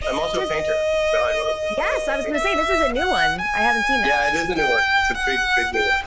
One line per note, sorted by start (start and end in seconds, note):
0.01 2.33 D#5
2.33 2.92 E5
2.95 3.38 F#5
3.38 4.55 G#5
4.55 5.14 G5
5.14 5.72 F#5
5.72 6.02 G5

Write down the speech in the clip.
I'm also Just- a painter behind one of them. Yes, I was going to say this is a new one. I haven't seen that. Yeah, it is a new one. It's a big, big new one.